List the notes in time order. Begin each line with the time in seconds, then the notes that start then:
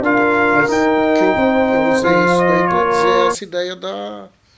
0.00 D4 F4 A#4 F5
0.67 D#4 G5
1.36 C4 C5
2.03 F3 F4 F5
2.38 D#5
2.66 A#3 A#4 C#5